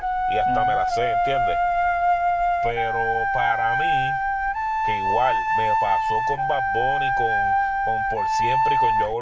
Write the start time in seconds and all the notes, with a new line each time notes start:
0.00 F#5
0.90 F5
2.75 G5
4.53 A5
6.36 G5
8.15 A5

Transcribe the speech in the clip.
y hasta me la sé, ¿entiendes? Pero para mí, que igual me pasó con Bad Bunny, con, con Por Siempre y con Yo hago